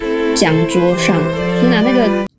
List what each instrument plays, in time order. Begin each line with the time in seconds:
0.00 cello A3, viola C4, violin E4 A4
0.43 viola E4, violin A4 C5
0.70 violin B4
0.89 cello E3, viola G4, violin C5
1.32 viola A4, violin D5
1.38 cello F3
1.82 cello G3, viola G4, violin B4
2.02 viola F4